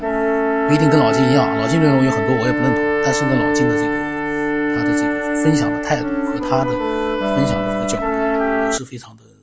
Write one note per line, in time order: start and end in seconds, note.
0.00 2.40 A3
0.00 2.41 C#4
0.00 6.41 A4
0.00 2.40 E5
2.40 4.79 D3
2.40 7.98 D4
2.40 7.19 F#5
4.80 6.00 D4
6.01 6.38 C#4
6.38 6.78 B3
6.38 8.00 B4
6.78 7.18 A3
7.19 7.99 G3
7.19 8.78 E5
7.98 8.78 A3
7.98 8.78 C#4
7.98 8.38 A4
8.38 8.78 G4